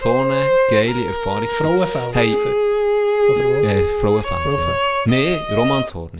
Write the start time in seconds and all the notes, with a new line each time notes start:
0.00 C5
0.86 A#4
2.12 G#4
4.23 C#5
5.09 D#5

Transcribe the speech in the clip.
so eine geile Erfahrung. Frauenfeld, Hey. Oder wo? Äh, Frauenfeld. Frauenfeld. Ja. Nein, Romanshorn